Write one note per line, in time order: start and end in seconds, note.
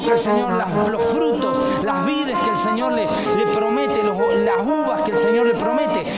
0.02 0.24 A#3
0.24 0.46 G#3
0.46 0.69 F#3
0.72 0.94 G#3
0.94 1.38 A#3
1.38 1.83 C4
1.83 2.30 C#4
2.33 2.78 F4
2.78 3.24 D#4
3.24 4.17 G#4
4.17 4.64 A#4
4.67 5.11 D#4
5.11 5.58 A#4
5.60 6.04 D#4